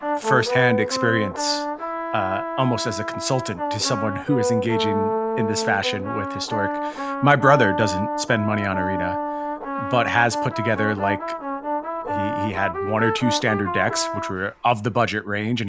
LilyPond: \new Staff \with { instrumentName = "trombone" } { \time 4/4 \tempo 4 = 134 d'8 a8 b4 c'4 d'4 | e'1 | d'8 cis'4 b4 a4.~ | a4 b8 cis'4 d'4 cis'8~ |
cis'8 d'2 e'4 d'8~ | d'4. cis'4. d'8 e'8 | cis'8 d'8 e'8 cis'8 d'8 e'8 d'4 | e'8 g'8 a'8 d'8 g'8 f'8 e'4 | }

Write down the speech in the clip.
firsthand experience, uh, almost as a consultant to someone who is engaging in this fashion with historic. My brother doesn't spend money on Arena, but has put together like he he had one or two standard decks which were of the budget range and